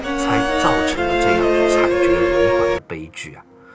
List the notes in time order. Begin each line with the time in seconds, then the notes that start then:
0.00 A#3 C#4 C#5 F#5
0.48 D#4
0.95 A3 F4 C5 F5
1.41 D#5
1.86 A#3 C#5
2.35 A#4